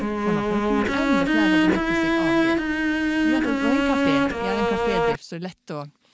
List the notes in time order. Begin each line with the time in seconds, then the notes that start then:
0.00 G#3
0.87 C#4
1.26 D#4
1.75 E4
2.58 D#4
3.44 C#4
4.30 A#3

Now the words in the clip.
for noen. Og kunne enda flere få benytte seg av det. At, og en kafé, gjerne en kafédrift, så er det lett å,